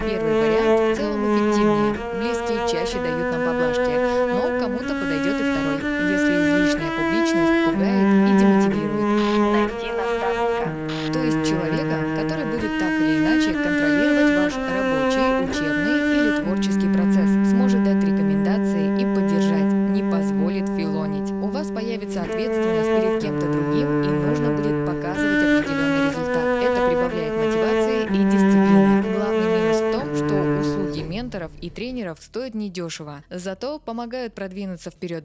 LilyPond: \new Staff \with { instrumentName = "cello" } { \time 4/4 \tempo 4 = 62 a4 gis4 ais4 b4~ | b4 cis'4 d'4 e'4 | g4 gis4 ais4 dis4~ | dis4 dis'4 d'4 c'4 |
d'4 g2.~ | g2. a4 | d2 d'8 cis'8 b4 | a4 g4 a4 d4 | }